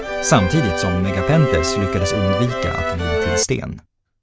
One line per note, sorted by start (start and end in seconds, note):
0.00 2.98 G4
0.00 0.24 D5
0.00 0.99 G5
0.07 1.03 B3
0.28 0.52 C5
0.54 1.02 D5
1.03 1.97 C4
1.03 1.96 C5
1.03 2.00 E5
1.96 2.46 B3
1.96 2.45 D5
1.96 2.48 D5
2.48 2.74 C4
2.48 2.71 C5
2.48 2.97 E5
2.71 2.97 B3
2.71 2.95 E5
2.97 3.43 A3
2.97 3.43 A4
2.97 3.20 D5
2.97 3.43 F#5
3.20 3.43 C5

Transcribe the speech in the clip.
samtidigt som Megapentes lyckades undvika att bli till sten.